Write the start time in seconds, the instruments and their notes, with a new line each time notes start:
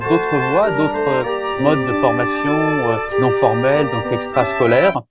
0.00 tuba A3, trombone F#4, trumpet C5, violin A5
0.62 tuba G3, trombone D4, trumpet A#4, violin A#5
0.93 tuba A3, trumpet C5
1.22 tuba A#3, trombone G4, trumpet D5
1.58 tuba C4
1.85 tuba D4, violin A5
2.45 tuba F#4, trombone A4
3.10 trombone G4, tuba G4, violin A#5
3.73 tuba A#3
4.03 tuba B3
4.32 tuba C#4, trumpet E5, violin A5
4.65 trombone E4, violin G5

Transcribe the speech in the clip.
d'autres voies, d'autres mode de formation euh, non formel, donc extrascolaire,